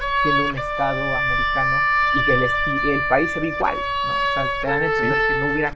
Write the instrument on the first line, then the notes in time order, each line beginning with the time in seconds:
oboe
0.00 C#5
0.55 D5
3.64 C#5
4.66 A4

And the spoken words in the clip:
siendo un estado americano y que el, y el país se ve igual, ¿no? O sea, te dan a entender que no hubiera